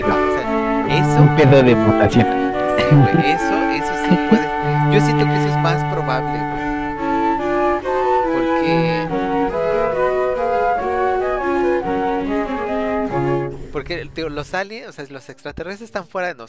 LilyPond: <<
  \new Staff \with { instrumentName = "flute" } { \time 4/4 \tempo 4 = 142 d''4 e''4 fis''2 | e''4 fis''4 d''4 g''4~ | g''4 fis''2.~ | fis''1~ |
fis''8 a''4 gis''4 a''4 gis''8~ | gis''4. fis''4 e''4 dis''8~ | dis''8 f''4 fis''4 gis''4. | fis''4 dis''8 cis''8 dis''4 cis''4 | }
  \new Staff \with { instrumentName = "flute" } { \time 4/4 a'1~ | a'8 g'8 fis'2 g'4 | a'1~ | a'1~ |
a'4. d''4 c''8 b'4~ | b'4. ais'4 b'4.~ | b'4. cis''4 dis''8 cis''8 b'8 | ais'4 gis'2. | }
  \new Staff \with { instrumentName = "viola" } { \time 4/4 fis'4 cis'4 d'2 | e'4 cis'4 d'2 | e'4 d'2.~ | d'1~ |
d'8 e'4 f'4 fis'4 e'8~ | e'4 dis'8 cis'4 gis'4 fis'8~ | fis'8 gis'4 fis'4. f'4 | cis'4. c'16 ais16 c'4 f'4 | }
  \new Staff \with { instrumentName = "double bass" } { \time 4/4 d'4 a4 d2 | a4 ais4 b2 | cis'4 d'2 d4~ | d2.~ d8 d'8~ |
d'8 cis'4 d'4 dis'4 e'8~ | e'8 e4 fis4 gis8 ais8 b8~ | b8 ais8 gis8 ais4 b8 cis'4 | fis4 gis2 cis4 | }
>>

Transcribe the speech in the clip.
Pedo. O sea, Un eso, pedo de mutación. Sí, güey. Eso, eso sí puede. Yo siento que eso es más probable, güey. Porque Porque tío, los aliens, o sea, los extraterrestres están fuera de nosotros.